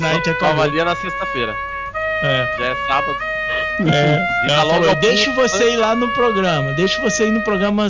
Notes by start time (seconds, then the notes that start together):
0.00 B4
0.65 C#5
1.93 D#5
2.57 C#5
3.19 D#5
3.87 F5
4.52 D#5
5.78 C#5
6.44 D#5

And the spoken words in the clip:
Night só acabou. valia na sexta-feira. É. Já é sábado. É, ela falou, deixa você ir lá no programa, deixa você ir no programa